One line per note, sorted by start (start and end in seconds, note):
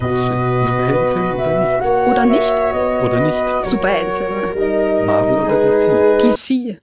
0.00 0.89 B2
0.00 4.56 F#4
0.00 1.80 B4
0.00 1.36 D#5
0.89 1.80 B3
1.37 1.80 E5
1.80 2.72 A#3
1.80 3.18 C#5
1.80 2.26 F#5
2.28 2.72 E5
2.72 3.63 B3
2.72 3.63 D#5
3.18 3.63 B4
3.63 4.52 F#3
3.63 5.43 A#4
3.63 4.54 C#5
4.52 5.43 G3
4.52 6.36 D#4
4.52 5.48 D#5
5.43 6.34 G#3
5.43 6.34 G#4
5.43 6.36 B4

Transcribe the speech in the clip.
Schön. Superheldenfilme oder nicht? Oder nicht? Oder nicht? Superheldenfilme. Marvel oder DC? DC.